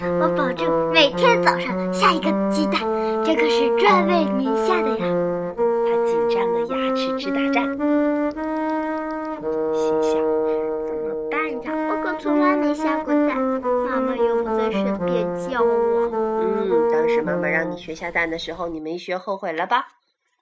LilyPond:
\new Staff \with { instrumentName = "bassoon" } { \time 4/4 \tempo 4 = 108 f4 e4 f4 fis4 | g4 a4 ais4 g4 | a4 f4 ais2 | c'4 cis'4 d'4 dis'4~ |
dis'4 dis2.~ | dis4 dis'4 d'4 dis'8 d'8 | c'8 b8 c'8 ais8 a8 g8 f4 | ais4 a4 ais4 f4 | }